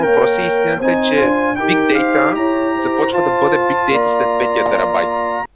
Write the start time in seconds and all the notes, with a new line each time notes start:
0.00 A#3 A#4 C#5 G5
0.77 C4 D#4 C5 G#5
1.15 D4 F4
1.56 D#4 G4 A#4 G5
1.94 C5 F5
2.35 E4 C#5 A#5
2.76 C5
3.11 F4 A5
3.90 A#3 D5 A#5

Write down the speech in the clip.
въпрос е. Истината е, че Big Data започва да бъде Big Data след 5 терабайт.